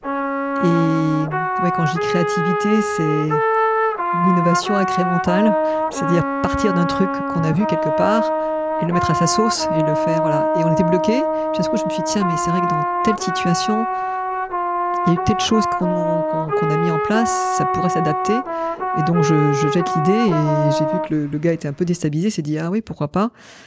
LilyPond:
\new Staff \with { instrumentName = "trombone" } { \time 4/4 \tempo 4 = 91 cis'2 fis'4 gis'4~ | gis'4 a'4 f'4 fis'4 | dis'4 cis'2~ cis'8 dis'8~ | dis'4. f'4 dis'4.~ |
dis'2~ dis'8 f'4. | fis'2 f'4 fis'8 f'8 | dis'4 gis'4 fis'2 | e'8 fis'8 gis'4 fis'8. e'16 dis'4 | }